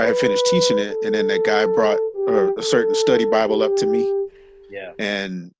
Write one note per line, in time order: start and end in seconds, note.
0.00 0.86 B4
0.88 2.14 A4
2.14 2.56 G4
2.57 3.43 A4
3.44 4.30 G4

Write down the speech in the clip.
I had finished teaching it, and then that guy brought a, a certain study Bible up to me. Yeah. And